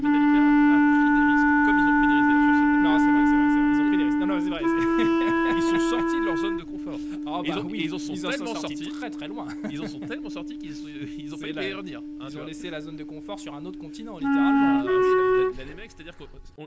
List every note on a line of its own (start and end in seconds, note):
0.00 4.55 D4
4.60 6.60 E4
6.60 14.18 D4
14.19 14.83 C#4
14.83 15.51 F#4